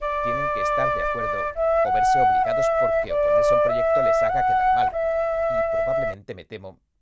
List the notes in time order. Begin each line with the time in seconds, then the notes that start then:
0.00 D5
1.55 E5
1.85 F#5
2.44 E5
3.08 D5
3.68 E5
4.28 F#5
4.91 E5